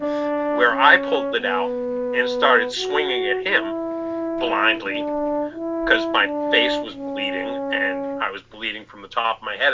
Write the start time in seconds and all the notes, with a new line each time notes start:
0.00 D4
0.67 C#4
1.38 B3
2.76 F#4
3.45 E4
4.84 D4
5.51 E4
6.18 D4
6.88 C#4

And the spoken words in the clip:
where I pulled it out and started swinging at him blindly because my face was bleeding and I was bleeding from the top of my head